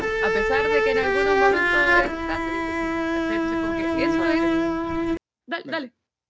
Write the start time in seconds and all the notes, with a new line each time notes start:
0.00 A4
1.02 G4
1.53 F4
2.06 E4